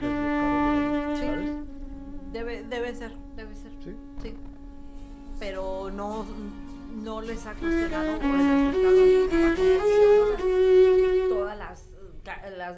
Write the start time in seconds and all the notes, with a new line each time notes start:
0.00 D4
1.62 C#4
7.62 E4
7.90 D#4
8.21 C#4
8.72 F#4
9.30 E4
9.56 F#4
9.79 G#4
10.38 F#4